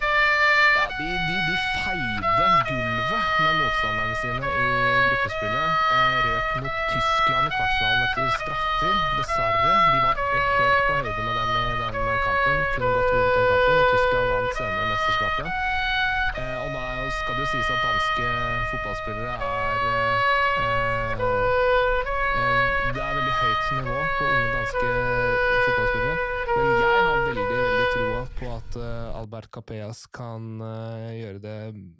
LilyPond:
\new Staff \with { instrumentName = "oboe" } { \time 4/4 \tempo 4 = 68 d''4 fis''4. e''8 dis''4~ | dis''4 cis''4 dis''4. e''8~ | e''8 fis''8. e''16 dis''4 e''4 cis''8~ | cis''8 dis''4 cis''4 b'4.~ |
b'8 dis''4 fis''4 dis''4.~ | dis''2 cis''2 | b'4 cis''4 dis''4 cis''4 | b'2 ais'4 b'4 | }